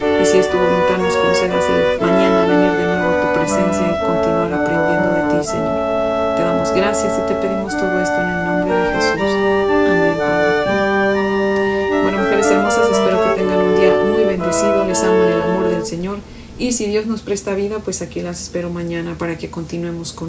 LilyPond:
<<
  \new Staff \with { instrumentName = "clarinet" } { \time 4/4 \tempo 4 = 121 d''2 cis''4 d''4 | e''4 fis''2 e''4~ | e''4 fis''2 e''4~ | e''2.~ e''8 fis''8~ |
fis''4. g''4 ais''4 a''8~ | a''8 fis''4 g''4 ais''4.~ | ais''8 g''8 f''4 e''4 d''4~ | d''4 e''4 cis''2 | }
  \new Staff \with { instrumentName = "violin" } { \time 4/4 a'4 b'4 cis''4 b'4 | a'2 b'2 | a'1~ | a'1~ |
a'4. ais'8 c''8 d''4.~ | d''1 | e''4. d''4 cis''8 a'4~ | a'4 b'4 a'2 | }
  \new Staff \with { instrumentName = "horn" } { \time 4/4 fis'1 | e'4 d'2. | cis'4 d'2 cis'4~ | cis'2.~ cis'8 d'8~ |
d'2~ d'8 g'4.~ | g'8 a'4 g'2~ g'8~ | g'8 a'4 ais'4 a'16 g'16 fis'4~ | fis'4 e'2. | }
  \new Staff \with { instrumentName = "bassoon" } { \time 4/4 d'4 b4 ais4 b4 | cis'4 d'4 b4 g4 | a4 d8 e8 fis8 d8 a4~ | a2.~ a8 d'8~ |
d'4. ais8 a8 g4 d'8~ | d'8 d4 g2~ g8 | d'8 cis'8 d'8 ais8 g8 a8 d4~ | d4 gis4 a2 | }
>>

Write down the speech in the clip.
Y si es tu voluntad, nos concedas el mañana venir de nuevo a tu presencia y continuar aprendiendo de ti, Señor. Te damos gracias y te pedimos todo esto en el nombre de Jesús. Amén, Padre fiel. Bueno, mujeres hermosas, espero que tengan un día muy bendecido. Les amo en el amor del Señor. Y si Dios nos presta vida, pues aquí las espero mañana para que continuemos con